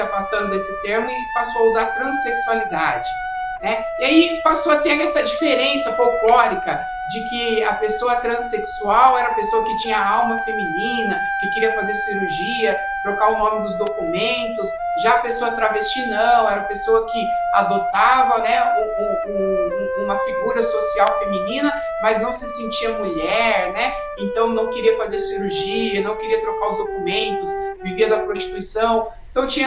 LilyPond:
\new Staff \with { instrumentName = "flute" } { \time 4/4 \tempo 4 = 67 d''4 a''4 g''4 fis''4 | e''4 d''4 e''4 fis''4~ | fis''2 a''4 g''4~ | g''2. e''4~ |
e''8 f''8 g''2 f''4 | g''8 f''8 e''8 d''8 c''4 d''4 | e''4 d''2 b'4 | g'4 a'4 g'4 fis'4 | }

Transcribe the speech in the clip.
afastando desse termo e passou a usar transexualidade. Né? E aí passou a ter essa diferença folclórica de que a pessoa transexual era a pessoa que tinha alma feminina, que queria fazer cirurgia, trocar o nome dos documentos. Já a pessoa travesti não, era a pessoa que adotava né, um, um, uma figura social feminina, mas não se sentia mulher, né? Então não queria fazer cirurgia, não queria trocar os documentos, vivia da prostituição. Então tinha